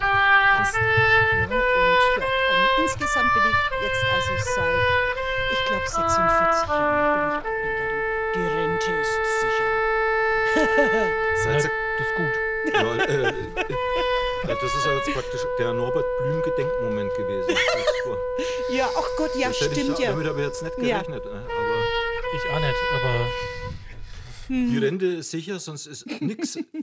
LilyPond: \new Staff \with { instrumentName = "oboe" } { \time 4/4 \tempo 4 = 81 g'4 a'4 b'4 c''4 | d''4 c''4 b'4 c''4 | e'4 d'4 a'2~ | a'1~ |
a'2~ a'8 b'4 cis''8~ | cis''8 b'2.~ b'8~ | b'1~ | b'4 ais'4 b'2 | }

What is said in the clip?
passt. No, und ja, ein, insgesamt bin ich jetzt also seit, ich glaube, 46 Jahren bin ich Buchhändlerin. Die Rente ist sicher. Ja, das ist gut. Ja, äh, äh, das ist jetzt praktisch der Norbert Blüm-Gedenkmoment gewesen. Das, war, Ja, ach Gott, ja, das stimmt ich, ja. Damit habe ich jetzt nicht Ja. gerechnet. ne? Aber Ich auch nicht, aber die Rente ist sicher, sonst ist nichts